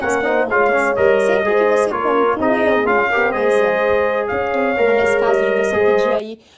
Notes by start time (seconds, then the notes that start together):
0.00 A#3 C#4 A#4 F#5
0.23 D#4 C5
0.49 G#3 F4 C#5 F5
0.72 C#4
0.95 G3 A#4 D#5
1.42 G#3 G#4 C5
1.90 A#3 F4 A#4 C#5
2.38 C4 D#4 G#4 D#5
2.85 C#4 F4 F5
3.09 G4 A#4
3.31 G#3 G#4 C5 D#5
4.27 C#4 C#5 F5
4.53 C4
4.77 A#3 A#4
5.01 G#3
5.24 G3 D#5
5.72 G#3 G#4 C5